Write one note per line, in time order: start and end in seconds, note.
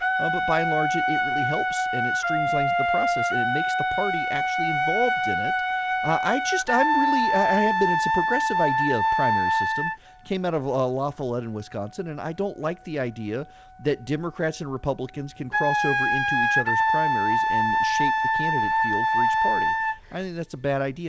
0.00 2.22 F#5
2.22 3.30 F5
3.30 6.63 F#5
6.67 9.97 A5
9.97 15.51 F#5
15.51 16.62 G#5
16.65 19.98 A5